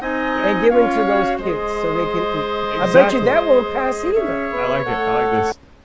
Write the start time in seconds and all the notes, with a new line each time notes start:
0.00 C4 D#4 D#5 G#5
0.69 C#4 F4 C#5 F5
1.07 F#4
1.37 G#3 G#4 C5 D#5
4.14 C#4 C#5 E5
4.50 B3
4.83 A3 A4 F#5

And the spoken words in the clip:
Yeah. and given to those kids so they can eat? I bet you that won't pass either. I like it. I like this.